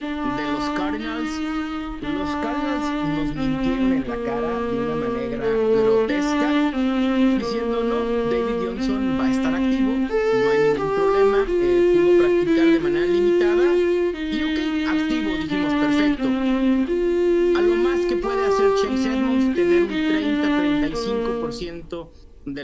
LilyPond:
\new Staff \with { instrumentName = "viola" } { \time 4/4 \tempo 4 = 89 d'4. dis'4. d'4~ | d'4 c'4 ais2 | a4 d'4 c'4 ais4~ | ais4 c'2 a'4 |
g'4 f'4. e'8 f'4~ | f'4 dis'2 d'4 | c'4 f'2 g'4 | c'4 f'8 dis'8 d'4 ais4 | }